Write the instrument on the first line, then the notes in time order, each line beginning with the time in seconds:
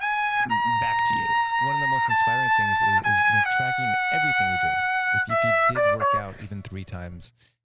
trumpet
0.00 G#5
0.49 A#5
2.09 A5
3.03 G#5
3.45 F#5
5.29 E5
5.75 D5
6.00 C#5